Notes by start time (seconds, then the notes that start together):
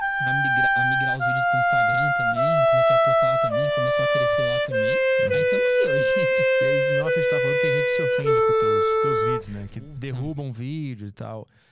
0.00 G5
1.18 F5
2.35 E5
3.50 D5
4.70 C5
5.28 B4
5.86 C5
7.04 B4
8.24 A4